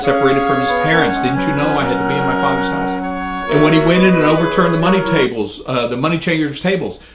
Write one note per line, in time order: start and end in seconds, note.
0.00 0.67 C#4
0.00 0.90 G#4
0.00 1.36 C#5
0.00 0.92 F5
0.67 0.89 B3
0.89 1.11 A#3
0.89 3.47 C#4
0.89 1.33 F#5
1.13 1.35 G#3
1.33 1.57 F#3
1.33 1.79 B4
1.33 1.78 G#5
1.58 1.78 F3
1.78 3.46 F#3
1.78 3.02 A#4
1.78 3.48 F#5
3.02 3.91 C#5
3.46 3.91 A#3
3.46 4.36 F#4
3.46 3.93 E5
3.93 4.35 B3
3.93 4.82 B4
3.93 4.37 D#5
4.35 4.80 E3
4.35 4.79 G#4
4.35 5.26 C#5
4.79 5.26 F#3
4.79 5.01 F#4
4.79 5.26 A#4
5.01 5.24 E4